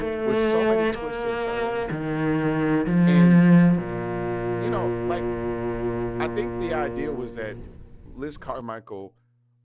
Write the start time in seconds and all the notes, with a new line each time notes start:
0.00 A3
0.94 A#3
1.90 D#3
2.86 F3
3.77 A#2